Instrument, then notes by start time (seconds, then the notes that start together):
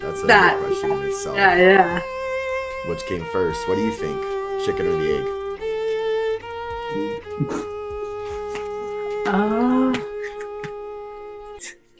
violin
0.00 G4
1.58 C5
3.19 A#4
3.97 G4
5.60 A4
6.41 A#4
7.24 G#4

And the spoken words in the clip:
That's a That- good question in itself. Yeah, yeah. Which came first? What do you think? Chicken or the egg? Uh.